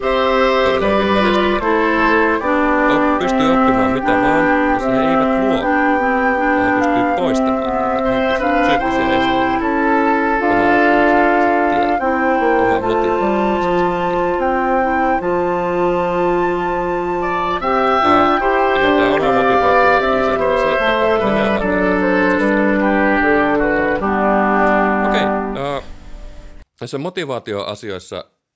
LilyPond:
<<
  \new Staff \with { instrumentName = "flute" } { \time 4/4 \tempo 4 = 75 e''4 d''4 c''4 d''4 | e''4 g''4 e''4 g''4~ | g''8 f''8 e''4. f''8 g''4 | a''4 f''2 g''4 |
a''2 g''4 a''4~ | a''2 g''2 | f''4 e''2 d''8 c''8 | b'4 a'8 b'8 g'2 | }
  \new Staff \with { instrumentName = "oboe" } { \time 4/4 c''4 b'4 a'4 g'4~ | g'1~ | g'2 c''8 b'8 c''4 | a'2. c''4~ |
c''1~ | c''4. d''8 e''4 c''4 | d''4. c''4 b'8 a'4~ | a'8 g'4 fis'8 d'2 | }
  \new Staff \with { instrumentName = "clarinet" } { \time 4/4 g'4. f'8 e'4 d'4 | c'4 d'4 c'4 d'8 c'8 | d'4 c'8 b8 c'8 d'8 e'4~ | e'4 f'2 e'4 |
f'2~ f'8 e'8 f'4~ | f'2 g'8 f'8 g'4~ | g'2 a'4 d'4~ | d'2 b2 | }
  \new Staff \with { instrumentName = "bassoon" } { \time 4/4 c'4 g4 a4 b4 | c'4 b4 c'4 b4~ | b4 c'2 c4 | cis'4 d'2 c'8 ais8 |
a8 g8 f4 c'4 f4~ | f2 c'8 d'8 e'8 d'8 | c'8 b8 c'8 b8 a8 g8 fis4 | g4 d4 g2 | }
>>